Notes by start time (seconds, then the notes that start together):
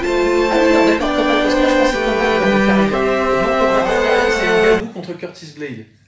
0.00 F4 C5 A5
0.07 A3
0.51 E4
0.99 B3 D4 D5 G5
1.48 C5
1.92 A3 G4 B4
2.43 G3
2.90 C4 C5 E5
3.85 B3 A4 F#5
4.31 A3